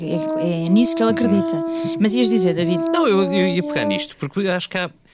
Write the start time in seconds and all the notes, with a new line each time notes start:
0.00 D#4
0.52 E4
2.07 F#4
2.56 E4
3.07 C#4
3.58 D4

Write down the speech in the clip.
é, é nisso que ele acredita. Mas ias dizer, David? Não, eu, eu ia pegar nisto, porque eu acho que há.